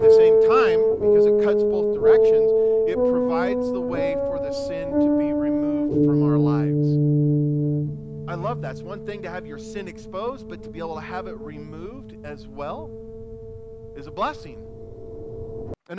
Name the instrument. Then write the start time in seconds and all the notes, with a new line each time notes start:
tuba
0.00 A3
0.99 G#3
2.00 A3
2.94 B3
3.93 C#4
4.91 D4
5.91 D3
7.85 A3